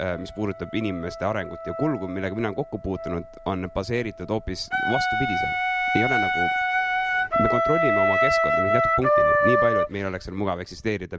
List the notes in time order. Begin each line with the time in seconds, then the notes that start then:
0.00 E5
4.70 F#5
7.31 E5
9.03 D5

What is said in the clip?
mis puudutab inimeste arengut ja kulgu, millega mina olen kokku puutunud, on baseeritud hoopis vastupidisel. ei ole nagu, me kontrollime oma keskkonda mingi teatud punktini, nii palju, et meil oleks seal mugav eksisteerida